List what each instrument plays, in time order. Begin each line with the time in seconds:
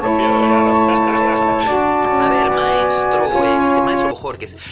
0.00 double bass A3, saxophone E4 C#5, flute A5
1.65 double bass D4, saxophone F#4 D5
2.07 double bass C#4
2.47 double bass B3, flute G#5
3.28 double bass C#4, saxophone F4 C#5